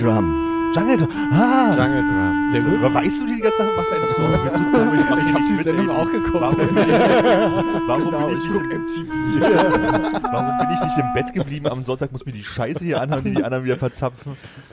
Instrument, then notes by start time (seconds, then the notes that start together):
clarinet
0.00 E4
1.12 D4
3.39 A4
4.50 D4
5.65 E4
9.06 D#4
10.20 B3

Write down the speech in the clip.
Drum. Jungle. Ah! Jungle Drum. Sehr gut. Aber weißt du die die ganze Sache? Machst du einen auf so aus? Bist du dumm? Ich, mach Ich hier hab nicht die mit, Sendung ey, auch geguckt. Warum bin ich, warum Genau, bin ich, ich nicht im, MTV. warum bin ich nicht im Bett geblieben am Sonntag? Muss mir die Scheiße hier anhören, die die anderen wieder verzapfen.